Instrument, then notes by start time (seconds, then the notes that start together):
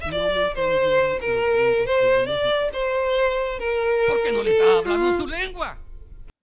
violin
0.00 E5
0.11 D5
0.55 C5
1.21 A#4
1.86 C5
2.26 D5
2.73 C5
3.59 A#4
4.43 A4
4.85 F4